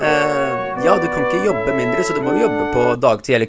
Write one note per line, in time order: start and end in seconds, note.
0.00 0.75 A#3
0.00 1.49 F#4
0.00 0.74 C#5
0.00 0.75 C#5
0.75 1.49 B3
0.75 1.47 B4
0.75 1.48 D5
1.47 2.22 C#4
1.47 2.24 E4
1.47 2.95 A4
1.47 2.22 E5
2.22 2.95 D4
2.22 2.95 F#5